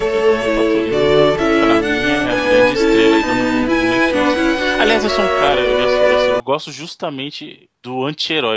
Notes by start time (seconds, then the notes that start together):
0.00 A3 A4 C#5
0.45 E4
0.90 D3 F#4 D5
1.37 C#4 E4 E5
1.79 D4 F#5
2.29 B3 B4 G#5
2.74 C#4 E4 A4 A5
3.20 B3 D#4 B4
3.66 E4 G#5
4.11 B3 D4 F#5
4.35 C#4 E4
4.57 D4 F#4
5.04 A#3 C#5 E5
5.50 B3 B4 D5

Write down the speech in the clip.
Tem que falar do Patolino, que pra mim é a grande estrela aí do Looney Tunes. Aliás, eu sou um cara, eu já sou, assim, eu gosto justamente do anti-herói.